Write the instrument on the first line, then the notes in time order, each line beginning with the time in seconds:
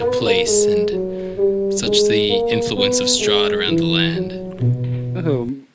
tuba
0.00 B3
0.25 A#3
0.46 G#3
0.91 F#3
1.36 G3
1.85 G#3
2.29 A#3
2.76 B3
3.19 G#3
3.68 E3
4.13 F#3
4.59 B2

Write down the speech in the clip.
a place and such the influence of Strahd around the land? Oh,